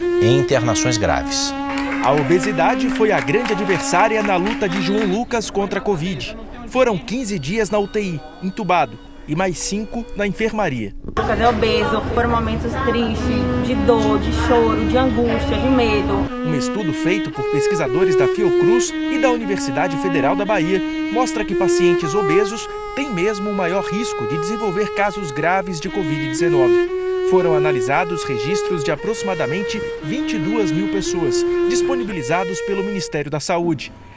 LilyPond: \new Staff \with { instrumentName = "viola" } { \time 4/4 \tempo 4 = 58 f'8 dis'8 cis'4 c'4 cis'4~ | cis'8 c'8 cis'2.~ | cis'1~ | cis'8. b8 cis'8 dis'4 cis'4 b16~ |
b16 dis'8 gis'8 fis'8 f'8 dis'8 cis'4 dis'16~ | dis'8. f'8 g'8 gis'2~ gis'16~ | gis'4 dis'8 f'8 fis'4 gis'4 | ais'4 dis'4 f'4 ais'4 | }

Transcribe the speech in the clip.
em internações graves. A obesidade foi a grande adversária na luta de João Lucas contra a Covid. Foram 15 dias na UTI, entubado, e mais cinco na enfermaria. Lucas é obeso, foram momentos tristes, de dor, de choro, de angústia, de medo. Um estudo feito por pesquisadores da Fiocruz e da Universidade Federal da Bahia mostra que pacientes obesos têm mesmo o maior risco de desenvolver casos graves de Covid-19. Foram analisados registros de aproximadamente 22 mil pessoas, disponibilizados pelo Ministério da Saúde.